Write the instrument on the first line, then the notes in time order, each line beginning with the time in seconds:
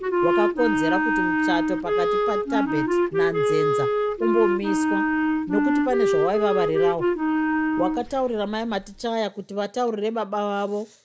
clarinet
0.00 F#4
0.10 F4
0.53 D#4
1.84 G#4
2.45 C#4
2.65 D#4
2.86 F4
3.11 G4
3.31 G#4
4.17 F4
4.60 D#4
5.46 D4
5.88 G4
6.30 G#4
6.72 G4
6.98 F4
7.15 D#4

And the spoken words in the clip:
wakakonzera kuti muchato pakati patabet nanzenza umbomiswa nokuti pane zvawaivavarirawo wakataurira mai matichaya kuti vataurire baba vavo